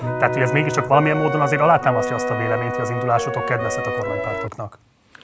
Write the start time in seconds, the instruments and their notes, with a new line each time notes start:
0.00 tuba B2, trombone D#4, horn F#4, trumpet B4
0.89 tuba A#3, trombone F#4, horn C#5, trumpet F#5
1.81 tuba B3, horn B4, trumpet D#5
3.12 tuba A#3, trumpet C#5, horn C#5
3.58 tuba B3, trumpet D#5
3.84 horn B4
4.02 tuba C#4, trombone E4, trumpet E5
4.27 horn A#4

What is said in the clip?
Tehát, hogy ez mégiscsak valamilyen módon azért alátámasztja azt a véleményt, hogy az indulásotok kedvezhet a kormánypártoknak.